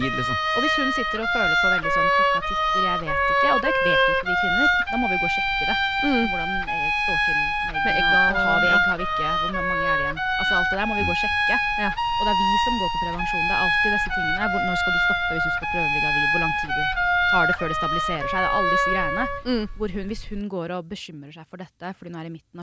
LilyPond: \new Staff \with { instrumentName = "oboe" } { \time 4/4 \tempo 4 = 99 dis''2 f''4 cis''4 | dis''4 cis''4 c''4 f''4 | g''2. gis''4~ | gis''8. g''4 f''4 dis''4 cis''16~ |
cis''8. fis''4 gis''2 ais''16~ | ais''4.~ ais''16 gis''4. fis''8 f''16~ | f''4.~ f''16 gis''4.~ gis''16 fis''8 | f''4 dis''4 cis''2 | }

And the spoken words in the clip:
tid, liksom. Og hvis hun sitter og føler på veldig sånn klokka tikker, jeg vet ikke, og det vet jo ikke vi kvinner, da må vi gå og sjekke det. Mm. Hvordan det står til med eggene. og- har vi ja. har vi ikke, hvor mange er det igjen? Altså alt det der må vi gå og sjekke. Ja. Og det er vi som går på prevensjon. Det er alltid disse tingene. Hvor, når skal du stoppe hvis du skal prøve å bli gravid? Hvor lang tid det tar det før det stabiliserer seg? Det er alle disse greiene. Mm. Hvor hun, hvis hun går og bekymrer seg for dette fordi hun er i midten